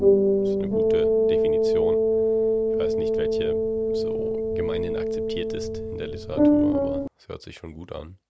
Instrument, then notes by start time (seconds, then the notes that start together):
tuba
0.00 G3
0.70 A3
6.37 D4
6.71 C#4